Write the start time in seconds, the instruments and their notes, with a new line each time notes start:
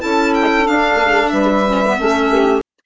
0.00 bassoon C#4, clarinet E4, saxophone A4, violin A5
0.34 violin G5
0.65 clarinet D4, bassoon D4, violin F5
1.28 bassoon G3, saxophone B4, violin E5
1.66 clarinet C#4
1.85 clarinet B3
1.98 bassoon A3, clarinet C#4, saxophone A4
2.29 saxophone G4